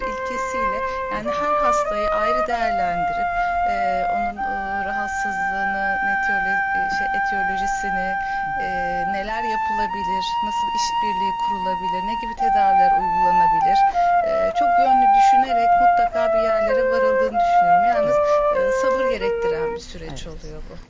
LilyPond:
\new Staff \with { instrumentName = "flute" } { \time 4/4 \tempo 4 = 97 c''2 d''4 dis''4 | f''2. g''4~ | g''1~ | g''2. a''4 |
ais''1 | g''4 a''4 g''8 f''8 e''8 f''8 | g''4 f''4 e''4 c''4 | f''4 d''4 c''4 ais'4 | }